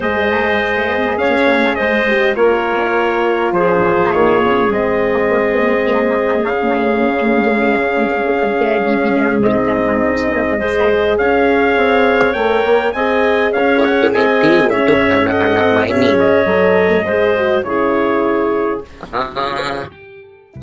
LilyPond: <<
  \new Staff \with { instrumentName = "trumpet" } { \time 4/4 \tempo 4 = 102 dis''2 f''4 dis''4 | cis''2 c''4 cis''4 | dis''2. f''4~ | f''1 |
dis''2. f''4~ | f''4 g''4 gis''4 f''8 fis''8 | gis''4 e''4 fis''4 e''8 dis''8~ | dis''2 cis''2 | }
  \new Staff \with { instrumentName = "clarinet" } { \time 4/4 c''2 cis''4 c''4 | ais'2 gis'2~ | gis'1~ | gis'1~ |
gis'2 c''4 cis''4~ | cis''2 dis''4 cis''4 | dis''4 cis''4 dis''4 cis''4~ | cis''4 c''4 gis'2 | }
  \new Staff \with { instrumentName = "horn" } { \time 4/4 gis'2.~ gis'8 g'8 | f'1 | c'2. cis'4~ | cis'1 |
dis'2 gis'2~ | gis'4 ais'4 gis'2~ | gis'2 a'4 gis'4 | a'4 gis'8 fis'8 e'2 | }
  \new Staff \with { instrumentName = "bassoon" } { \time 4/4 gis2 cis'4 gis4 | ais2 f4 dis8 cis8 | gis2. cis4~ | cis2. cis'4 |
c'2 gis4 cis'4 | c'4 a8 ais8 c'4 cis'4 | c'4 cis'4. c'8 cis'4 | fis4 gis4 cis2 | }
>>